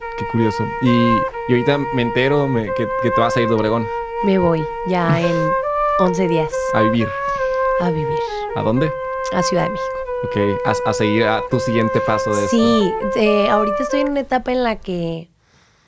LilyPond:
\new Staff \with { instrumentName = "flute" } { \time 4/4 \tempo 4 = 136 ais'2 c''4 ais'4~ | ais'2 c''2 | ais'2.~ ais'8. c''16~ | c''8. d''4 ais'4 c''4 cis''16~ |
cis''8. c''4 ais'4 gis'8 ais'8 c''16~ | c''2~ c''8. b'4~ b'16~ | b'2 c''2~ | c''8 d''8 a'8 c''8 d''4. c''8 | }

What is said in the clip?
Qué curioso. Y, y ahorita me entero me- que, que te vas a ir de Obregón Me voy ya en 11 días a vivir. a vivir ¿A dónde? a Ciudad de México. Ok, a, a seguir a tu siguiente paso de Sí, eh, ahorita estoy en una etapa en la que